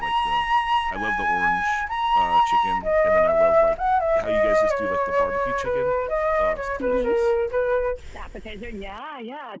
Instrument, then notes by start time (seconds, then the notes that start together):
flute
0.00 A#5
0.94 G#5
1.88 A#5
2.83 D#5
3.27 E5
3.78 F#5
3.99 E5
4.24 D#5
4.70 C#5
5.64 B4
6.08 D#5
6.56 C#5
6.80 B4
7.03 A#4
7.51 B4